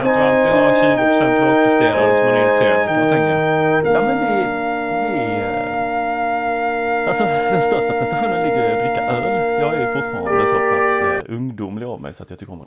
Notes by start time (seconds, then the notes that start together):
0.00 C4 D#4 C5 G#5
0.50 D4
0.94 D#4 A#4 G5
1.91 G#3 C5 G#5
2.86 D#3 A#4 G5
3.82 A#3 D4 F5
10.25 G4 D5